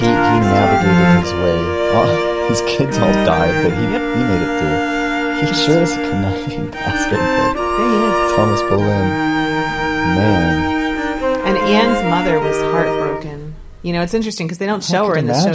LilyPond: <<
  \new Staff \with { instrumentName = "violin" } { \time 4/4 \tempo 4 = 145 ais'4 f''2 d''4~ | d''2. dis''4 | g''4 f''2.~ | f''1~ |
f''16 g''4 a''4 ais''4.~ ais''16~ | ais''4~ ais''16 g''2~ g''8.~ | g''1 | f''2 dis''2 | }
  \new Staff \with { instrumentName = "flute" } { \time 4/4 f'4. g'8 a'4 ais'4~ | ais'1~ | ais'1~ | ais'1~ |
ais'4~ ais'16 c''4 d''4.~ d''16~ | d''4~ d''16 ais'2~ ais'8.~ | ais'2. c''4~ | c''4 ais'2. | }
  \new Staff \with { instrumentName = "clarinet" } { \time 4/4 d'4 c'4 f'2~ | f'2. dis'4~ | dis'4 d'2.~ | d'1~ |
d'16 dis'2 f'4.~ f'16~ | f'4~ f'16 dis'2~ dis'8.~ | dis'1~ | dis'4 d'4 g'2 | }
  \new Staff \with { instrumentName = "cello" } { \time 4/4 ais4 a4 f4 ais4~ | ais2. g4 | dis4 ais2.~ | ais1~ |
ais16 dis'8 d'8 c'4 ais4.~ ais16~ | ais4~ ais16 dis2~ dis8.~ | dis4 dis'4. d'8 c'8 ais8 | gis4 ais4 dis2 | }
>>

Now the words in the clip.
he he navigated his way. All his kids all died, but he Yep. he made it through. He sure is a conniving bastard. That Yeah, he is. Thomas Boleyn, man. And Anne's mother was heartbroken. You know, it's interesting because they don't show her in the show.